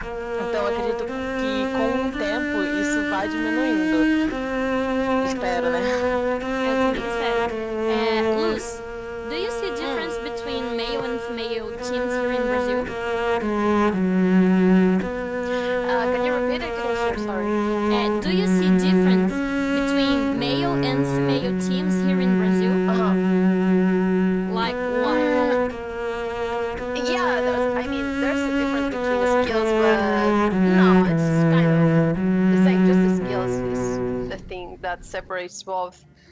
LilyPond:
\new Staff \with { instrumentName = "cello" } { \time 4/4 \tempo 4 = 56 ais4 c'4 d'4 dis'4 | c'4 b4 c'8 ais8 a4 | ais2. b4 | ais8 gis8 fis4 b4. ais8 |
gis4 fis4 cis'4 cis4 | fis2. b4 | ais4 b4 cis'4 b8 a8 | gis8 fis8 e4 fis4 b,4 | }